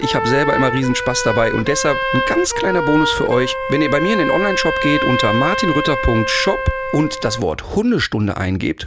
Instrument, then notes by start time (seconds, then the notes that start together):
oboe
0.00 A4
0.81 B4
1.64 C5
2.49 A#4
3.29 C5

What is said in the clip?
Ich habe selber immer riesen Spaß dabei und deshalb ein ganz kleiner Bonus für euch. Wenn ihr bei mir in den Online-Shop geht unter martinrütter.shop und das Wort Hundestunde eingebt,